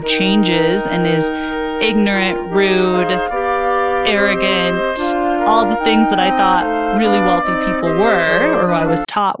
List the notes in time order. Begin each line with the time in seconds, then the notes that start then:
0.00 D#3 D#4 A#4 G5
2.10 F4
2.48 D#4 G4
2.90 G#4 C5 F5
3.29 B3 G4 D5
4.12 C4 C5 D#5
4.96 D4 F4 F5
5.39 A#4
5.78 D#4 G5
6.17 C4 D#5
6.59 A3 C5 F5
7.01 B3 D4 D5
7.42 C4 D#4 D#5
7.82 G4 C5
8.25 F3 G#4 D5
8.64 D4 B4 D#5
8.86 A4 F5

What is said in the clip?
changes and is ignorant, rude, arrogant, all the things that I thought really wealthy people were, or I was taught